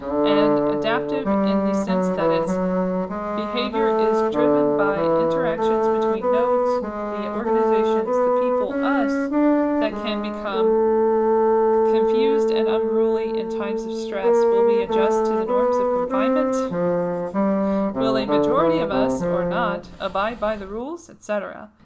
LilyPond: \new Staff \with { instrumentName = "bassoon" } { \time 4/4 \tempo 4 = 97 d2 g4 fis8 e8 | fis4 gis4 a4 d4 | e4 a4 b4 gis4 | a4 b4 cis'4 d'4 |
gis4 a2.~ | a2. ais4 | a4 b4 c'4 f4 | g4 c8 d8 e8 c8 f4 | }